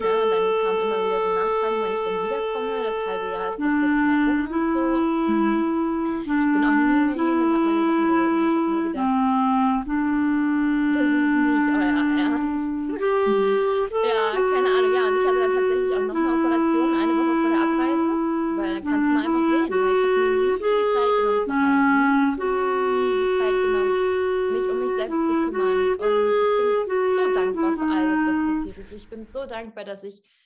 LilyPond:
\new Staff \with { instrumentName = "clarinet" } { \time 4/4 \tempo 4 = 67 a'1 | d'4 e'2 d'4 | e'2 c'4 d'4~ | d'2~ d'8 g'4 a'8 |
fis'2 e'2~ | e'4 d'8 e'8 fis'4 gis'4 | cis'4 fis'2. | e'8 fis'8 gis'4 fis'8. e'16 dis'4 | }